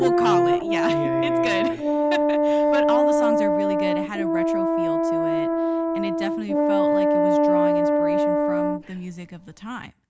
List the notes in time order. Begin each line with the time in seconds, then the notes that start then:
0.00 F4
0.59 E4
1.77 D4
4.14 E4
6.48 D4